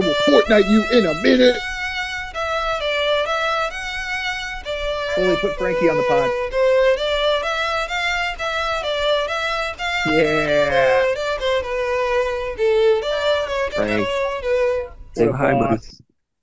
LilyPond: \new Staff \with { instrumentName = "violin" } { \time 4/4 \tempo 4 = 129 d''4 e''2 fis''4~ | fis''4 e''4 d''4 e''4 | fis''2 d''2 | b'2 c''4 d''4 |
e''4 f''4 e''4 d''4 | e''4 f''4 e''8 d''8 c''4 | d''8 c''8 b'2 a'4 | d''4 cis''8 d''16 e''16 cis''4 b'4 | }